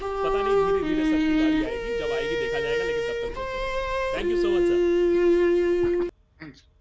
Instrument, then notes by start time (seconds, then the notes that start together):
viola
0.00 G4
0.82 D#4
1.65 A#4
3.35 C5
4.21 F4